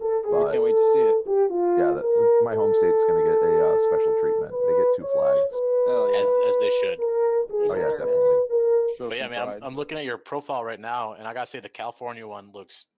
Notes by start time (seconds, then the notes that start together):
0.00 A4
0.24 G#4
0.50 A4
1.26 G4
1.49 F4
2.01 A#4
2.49 A4
4.50 B4
5.01 C#5
5.52 B4
6.98 A#4
7.49 G#4
7.73 A#4
8.00 B4
8.49 A#4